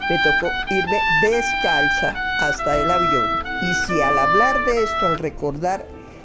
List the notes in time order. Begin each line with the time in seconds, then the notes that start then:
0.00 G5
0.44 F#5
0.67 G5
0.86 A5
1.31 G5
2.14 F#5
2.58 E5
3.44 F#5
3.88 D5
4.75 E5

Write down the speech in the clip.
me tocó irme descalza hasta el avión. Y si al hablar de esto, al recordar,